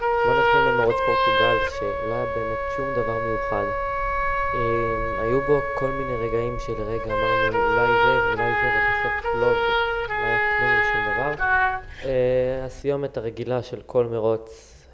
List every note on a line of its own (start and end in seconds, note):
0.00 0.86 A#4
0.88 1.71 C5
1.71 7.06 C#5
7.08 7.51 C5
7.52 8.36 A#4
8.36 9.22 G#4
9.23 10.08 A#4
10.08 11.36 G#4
11.38 11.81 F#4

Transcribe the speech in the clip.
בואו נתחיל ממרוץ פורטוגל, שלא היה באמת שום דבר מיוחד. Um, היו בו כל מיני רגעים שלרגע אמרנו אולי זה ואולי זה ובסוף לא ולא היה כלום ושום דבר. Uh, הסיומת הרגילה של כל מרוץ,